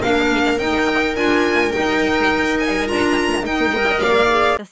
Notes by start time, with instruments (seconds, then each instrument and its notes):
0.00 double bass A#3, clarinet D4, viola A#4, violin F5
0.58 double bass D#4, clarinet D#4, violin G5
1.15 double bass D4, clarinet F4, violin G#5
1.71 clarinet D#4, double bass D#4, violin G5
2.59 violin G#5
2.85 double bass D4, clarinet F4, violin A#5
3.43 double bass D#4, clarinet D#4, violin G5
3.74 clarinet A#4, viola D#5
4.00 double bass A#3, viola D5, violin F5
4.29 clarinet G#4